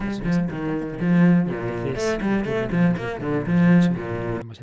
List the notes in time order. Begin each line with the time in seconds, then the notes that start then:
0.00 G3
0.24 F3
0.49 D#3
1.00 F3
1.49 A#2
1.95 A3
2.21 G3
2.44 A3
2.71 F3
2.96 A#3
3.21 D3
3.46 F3
3.95 A#2